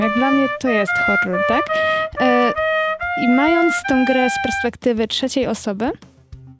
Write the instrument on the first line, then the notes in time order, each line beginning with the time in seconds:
trumpet
0.00 D5
0.66 D#5
0.86 F5
1.32 D5
1.68 D#5
2.15 D5
2.55 D#5
2.99 F5
3.83 G5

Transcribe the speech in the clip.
Jak dla mnie to jest horror, tak? E, I mając tę grę z perspektywy trzeciej osoby,